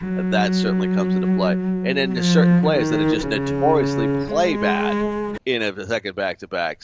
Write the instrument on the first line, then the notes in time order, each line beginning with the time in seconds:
cello
0.01 F#3
2.14 F3
2.66 D#3
3.21 C#3
4.27 G#3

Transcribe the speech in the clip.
uh, that certainly comes into play. And then there's certain players that are just notoriously play bad in a second back to back.